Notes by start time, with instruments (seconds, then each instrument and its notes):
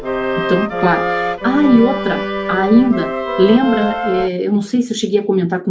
0.00 bassoon C3, clarinet G4, oboe C5, flute D#5
0.68 bassoon F3, clarinet G#4, oboe D5, flute F5
1.37 bassoon G3, clarinet G4, oboe B4, flute D5
2.90 bassoon C4, oboe C5, flute E5
3.24 bassoon B3
3.59 bassoon A3, clarinet A4, flute F5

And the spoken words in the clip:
Então, claro. Ah, e outra, ainda, lembra, é, eu não sei se eu cheguei a comentar com